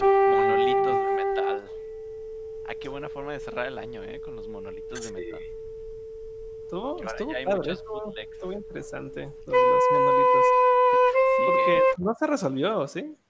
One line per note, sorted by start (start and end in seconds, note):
0.00 1.60 G4
1.60 9.50 A4
9.50 11.12 B4
11.12 11.93 C5